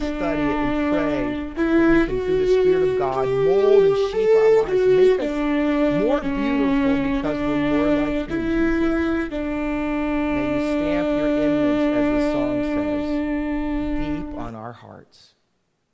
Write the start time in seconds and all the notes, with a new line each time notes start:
0.00 D4
1.56 E4
2.07 F#4
3.12 G4
4.12 A4
4.67 F#4
5.19 D4
6.22 C#4
7.23 D4
8.29 E4
9.30 D4